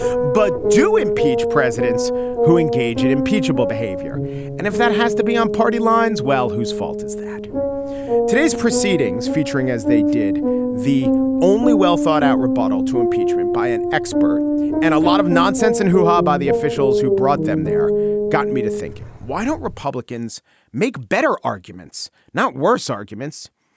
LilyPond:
\new Staff \with { instrumentName = "tuba" } { \time 4/4 \tempo 4 = 102 b4 gis4 ais4 b4 | ais4 c'4 cis'4 cis4 | gis1~ | gis8. cis'4 ais4 b4 cis'16~ |
cis'8. d'4 b4 c'4 d'16~ | d'8. c'4~ c'16 f'2 | d'4 dis'8 d'8 c'8 ais8 gis8 f8 | ais8 gis8 g8 dis8 gis2 | }